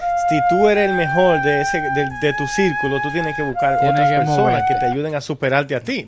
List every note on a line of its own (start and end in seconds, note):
0.00 0.71 F5
0.73 2.10 G5
2.10 3.51 G#5
3.54 4.23 F5
4.23 4.93 F#5